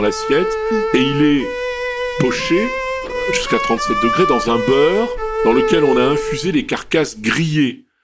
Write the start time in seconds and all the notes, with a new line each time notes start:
0.00 A4
1.39 B4
2.38 C5
3.09 B4
3.45 C#5
3.77 D5
4.48 B4
5.17 A4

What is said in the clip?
l'assiette, mm. et il est poché euh, jusqu'à 37 degrés dans un beurre dans lequel on a infusé les carcasses grillées